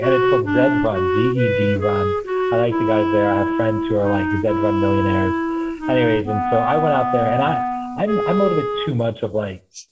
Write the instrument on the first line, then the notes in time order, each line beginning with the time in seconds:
clarinet
0.01 F#4
0.43 D4
0.91 F#4
1.35 B4
1.78 G#4
2.23 F#4
2.67 E4
4.00 D#4
4.44 E4
5.77 D#4
6.24 B3
8.04 G#4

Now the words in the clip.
And it's called Zed Run, Z-E-D Run. I like the guys there. I have friends who are like Zed Run millionaires. Anyways, and so I went out there and I, I'm, I'm a little bit too much of like,